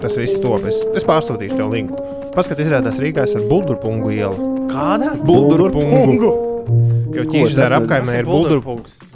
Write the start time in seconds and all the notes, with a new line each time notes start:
0.00 G#3
0.25 G3
0.64 A3
1.05 A#3
1.48 C4
1.89 C#4
2.71 C4
3.13 G#3
3.55 C#4
3.97 C4
4.17 A#3
4.36 C4
4.78 D4
5.19 D#4
5.41 D4
5.62 C4
5.83 A#3
6.01 G#3
6.24 A#3
6.66 A#2
7.05 D#3